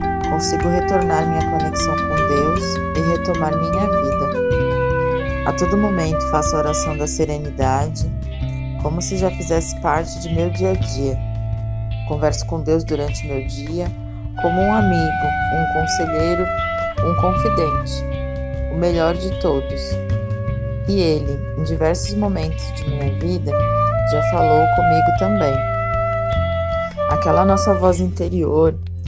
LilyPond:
\new Staff \with { instrumentName = "flute" } { \time 4/4 \tempo 4 = 69 g'2 d''4 cis''4 | d''4 b'4 cis''4 d''4 | e''1~ | e''1~ |
e''8 fis''2 e''4 d''8~ | d''8 cis''2.~ cis''8~ | cis''2. d''8 e''8 | f''4 e''2 d''4 | }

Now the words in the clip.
consigo retornar minha conexão com Deus e retomar minha vida. A todo momento faço a oração da serenidade, como se já fizesse parte de meu dia a dia. Converso com Deus durante meu dia como um amigo, um conselheiro, um confidente, o melhor de todos, e ele, em diversos momentos de minha vida, já falou comigo também. Aquela nossa voz interior,